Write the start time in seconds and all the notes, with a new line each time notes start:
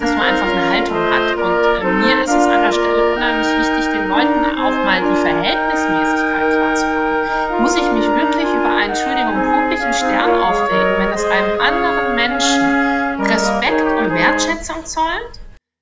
0.00 A#3 D4 A#4 F5
0.19 C4 D#4
0.43 C#4 F4
0.88 A3 C5 D#5
1.35 A#3 A#4 D5
1.79 C4 D#4 A4 C5
2.26 D4 F4 A#4 F5
2.71 A#3 D5
3.16 D#4 G5
4.07 D4 A#5
4.55 C4 C5 G#5
4.97 D4 F4 A#4
5.44 D#4 G5
6.36 D#3
7.26 D#4
7.49 F4 F5
7.74 D4
7.97 A#5
8.14 D#4
8.38 F4 G#5
8.84 D#4 F#5
9.29 C4 G#5
9.35 G#4
9.76 C#4 F5
9.99 C4 D#4
10.21 A#3 F4 C#5
10.44 G#3 G#4
10.68 F#3 A#4 D#5
11.12 G#3 G#4 C5
11.57 C#3 C#5 F5
12.28 C#4 G#4
13.17 G3 A#4 D#5
13.41 A#3
13.63 D#3 D#4 G#4 C#5
13.84 G4
14.08 G#3 G#4 C5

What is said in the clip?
dass man einfach eine Haltung hat. Und äh, mir ist es an der Stelle unheimlich wichtig, den Leuten auch mal die Verhältnismäßigkeit klar zu machen. Muss ich mich wirklich über einen, Entschuldigung, problichen Stern aufregen, wenn das einem anderen Menschen Respekt und Wertschätzung zollt?